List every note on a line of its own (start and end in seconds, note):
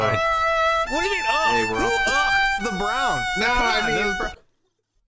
0.00 0.86 E5
0.86 1.73 A5
1.74 2.60 G5
2.60 4.34 F#5